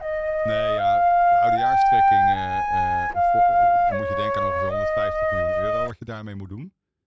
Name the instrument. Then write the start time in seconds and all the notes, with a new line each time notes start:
flute
0.00 D#5
0.78 F5
1.56 G5
2.34 G#5
3.14 F5
3.91 C#5
4.69 D#5